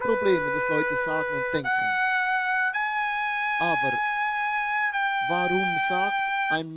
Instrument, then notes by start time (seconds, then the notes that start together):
trumpet
0.00 B4
1.63 F#5
2.73 G#5
4.92 G5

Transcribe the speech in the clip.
Problem, wenn das Leute sagen und denken. Aber warum sagt ein